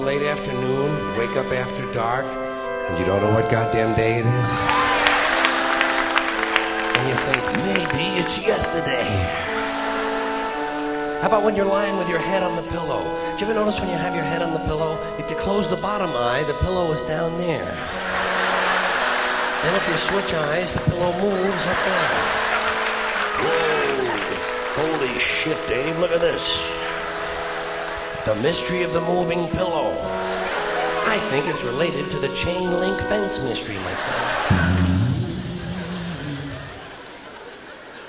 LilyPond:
<<
  \new Staff \with { instrumentName = "flute" } { \time 4/4 \tempo 4 = 57 d''2 e''4 f''4 | g''4 e''4 fis''2 | e''2 fis''4 a''4 | gis''4 fis''4 e''4 dis''4~ |
dis''4 cis''4 dis''2~ | dis''1 | e''2. dis''4 | e''4 dis''8 cis''4. b'4 | }
  \new Staff \with { instrumentName = "oboe" } { \time 4/4 b'2 c''2 | d''4 g'4 c''4 b'8 a'8 | g'4 a'2 cis''4 | b'4 ais'4 b'2~ |
b'4 ais'4 b'2~ | b'1~ | b'1~ | b'8 ais'8 b'4. ais'8 fis'4 | }
  \new Staff \with { instrumentName = "clarinet" } { \time 4/4 g'2. a'4 | d'4 e'2 dis'4 | b4 cis'4 d'4 e'4~ | e'8 dis'8 cis'4 gis'4 fis'4~ |
fis'1~ | fis'2 gis'4 a'8 fis'8 | gis'2. fis'4 | e'8 fis'8 gis'4 fis'8. e'16 dis'4 | }
  \new Staff \with { instrumentName = "bassoon" } { \time 4/4 g2 c'8 b8 a4 | b4 c'4 a4 b4 | e4 a4 d4 a4 | e4 fis4 gis8 ais8 b4 |
b,4 fis4 b,2~ | b,4 a4 gis4 b4 | e2. b4 | gis8 fis8 e4 fis4 b,4 | }
>>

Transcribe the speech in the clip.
late afternoon, wake up after dark, and you don't know what goddamn day it is? And you think, maybe it's yesterday. How about when you're lying with your head on the pillow? Do you ever notice when you have your head on the pillow, if you close the bottom eye, the pillow is down there. Then if you switch eyes, the pillow moves up there. Whoa! Holy shit, Dave, look at this. The mystery of the moving pillow. I think it's related to the chain link fence mystery myself.